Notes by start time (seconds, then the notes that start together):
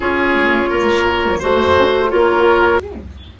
0.00 C#4 F4 G#4 C#5
0.69 A#3 A#4
1.39 A3 F#4 C5
2.09 A#3 F4 A#4 C#5